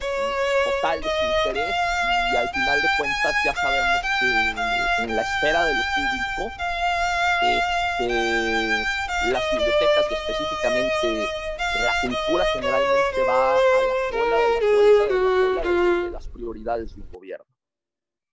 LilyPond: \new Staff \with { instrumentName = "violin" } { \time 4/4 \tempo 4 = 119 cis''2 dis''4 f''4~ | f''4 g''4 gis''4 f''4 | g''4 f''4 g''2~ | g''4 f''2. |
g''2 f''8 dis''8 d''4 | dis''2. f''4 | dis''4 cis''4 c''2 | ais'4 gis'4 fis'4 f'4 | }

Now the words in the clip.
total desinterés y al final de cuentas ya sabemos que en la esfera de lo público, este, las bibliotecas y específicamente la cultura generalmente va a la cola de la cola de la cola de, las prioridades de un gobierno.